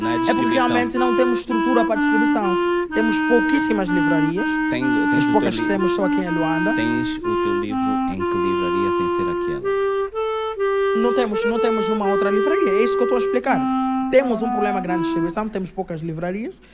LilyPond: \new Staff \with { instrumentName = "clarinet" } { \time 4/4 \tempo 4 = 125 e'2 f'4 e'4 | d'4 f'4 dis'2 | d'4 dis'4 d'4. dis'8 | f'8 d'8 dis'2 f'4 |
c'4 f'2. | g'4 a'4 g'4. a'16 ais'16 | a'4 g'2. | c'4. b16 a16 b4 e'4 | }